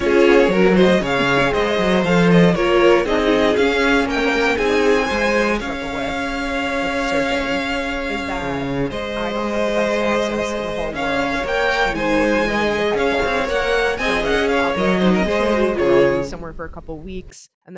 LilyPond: <<
  \new Staff \with { instrumentName = "violin" } { \time 4/4 \tempo 4 = 118 cis''4. dis''8 f''4 dis''4 | f''8 dis''8 cis''4 dis''4 f''4 | g''4 gis''2 f''4~ | f''1~ |
f''4. dis''2~ dis''8~ | dis''4. f''4 g''4 gis''8~ | gis''4. f''4 fis''4 gis''8 | fis''8 f''8 dis''2 cis''4 | }
  \new Staff \with { instrumentName = "violin" } { \time 4/4 gis'4 ais'8 c''8 cis''4 c''4~ | c''4 ais'4 gis'2 | ais'4 gis'4 c''4 cis''4~ | cis''1~ |
cis''4. c''2~ c''8~ | c''4. cis''2 c''8~ | c''8 dis''4 cis''2 dis''8~ | dis''8 cis''4 c''16 ais'16 c''4 gis'4 | }
  \new Staff \with { instrumentName = "viola" } { \time 4/4 f'4 fis'4 gis'2 | a'4 f'4 dis'4 cis'4~ | cis'4 dis'4 gis'2~ | gis'1~ |
gis'1~ | gis'2~ gis'8 ais'4 dis'8~ | dis'8 gis'2 ais'4 gis'8~ | gis'4 ais'8 dis'8 gis'8 fis'8 f'4 | }
  \new Staff \with { instrumentName = "cello" } { \time 4/4 cis'4 fis4 cis4 gis8 fis8 | f4 ais4 c'4 cis'4 | ais4 c'4 gis4 cis'4~ | cis'1~ |
cis'8 cis4 gis2~ gis8~ | gis4. cis'4 ais4 gis8~ | gis4. cis'8 c'8 ais4 c'8 | cis'4 fis4 gis4 cis4 | }
>>